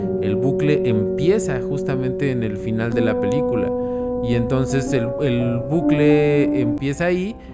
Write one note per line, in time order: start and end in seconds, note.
0.00 2.90 F#3
2.91 4.84 B3
4.85 5.79 C#4
5.79 6.76 D4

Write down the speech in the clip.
El bucle empieza justamente en el final de la película. Y entonces el, el bucle empieza ahí